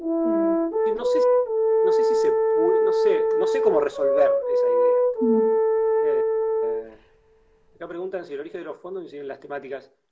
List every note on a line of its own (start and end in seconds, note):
0.00 0.71 E4
0.71 0.96 A4
1.01 1.46 B4
1.46 3.92 A4
3.92 4.41 C#5
4.42 5.15 B4
5.15 6.87 A4